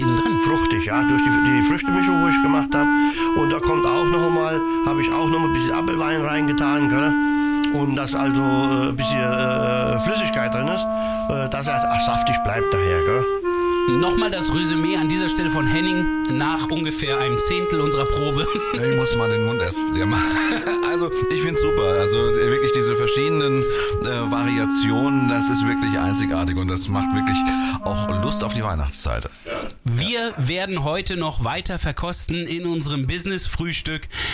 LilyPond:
\new Staff \with { instrumentName = "clarinet" } { \time 4/4 \tempo 4 = 67 e'4 d'4 cis'4 d'8 e'8 | f'4 e'2 d'4~ | d'4 cis'4 a2~ | a4 ais4 g'4 f'4 |
dis'2. gis'4~ | gis'4 ais'4 dis'4 f'8 fis'8 | gis'2. cis'4~ | cis'2 c'4 gis4 | }